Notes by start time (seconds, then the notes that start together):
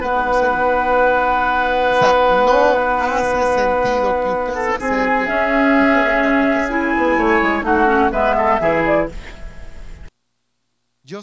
0.00 B3 D#4 B4 F#5
4.54 A4
4.79 C4 G#4 G#5
5.26 C#4 E5
6.68 E4 G#5
6.96 B3
7.17 A3 C#5
7.41 G#3
7.62 A3 D#4 F#4 F#5
7.86 C#4
8.11 G#3 B3 B4 E5
8.37 A4
8.60 E3 E4 G#4
8.85 D5